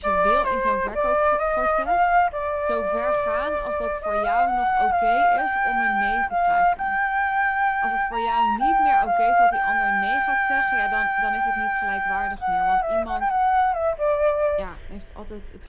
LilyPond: \new Staff \with { instrumentName = "flute" } { \time 4/4 \tempo 4 = 131 d''4 c''4 d''4 dis''4 | f''4 d''2.~ | d''8. dis''8 f''8 fis''4 f''4 g''16~ | g''4.~ g''16 f''4 g''4~ g''16~ |
g''4.~ g''16 ais''4 g''4 f''16~ | f''8. g''2.~ g''16~ | g''2. fis''4 | e''8 fis''16 g''16 fis''4 e''8 d''4. | }